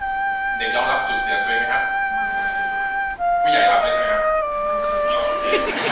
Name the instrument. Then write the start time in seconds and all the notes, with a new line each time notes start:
flute
0.00 G5
3.17 F5
3.80 D#5
4.41 D5